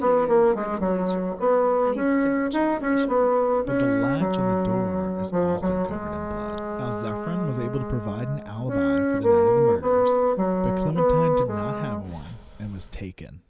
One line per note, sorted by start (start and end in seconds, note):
0.00 0.27 B3
0.27 0.55 A#3
0.55 0.79 G#3
0.79 1.35 F#3
1.39 1.94 B3
1.94 2.51 C#4
2.53 2.81 D#4
2.81 3.07 C#4
3.07 3.63 B3
3.66 4.19 C#4
4.19 5.31 F#3
5.31 5.59 F3
5.61 5.88 F#3
5.88 8.66 G#3
8.66 9.22 C#4
9.22 9.78 A#3
9.81 10.36 B3
10.36 10.92 F#3
10.94 11.46 B3
11.46 12.03 G#3